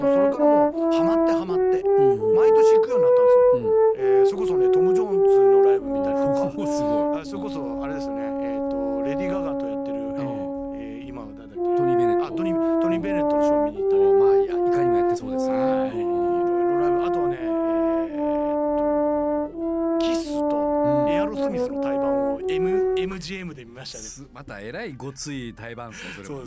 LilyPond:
\new Staff \with { instrumentName = "horn" } { \time 4/4 \tempo 4 = 83 cis'8 d'8 e'4 fis'8 g'8 a'4 | b'4 a'8 g'8 fis'4 g'4 | cis'4 d'4 cis'2~ | cis'1 |
f'4 e'4 d'4 g'4 | f'4 c'4 f'2 | e'4 d'2 e'4 | d'4. cis'16 b16 cis'4 fis'4 | }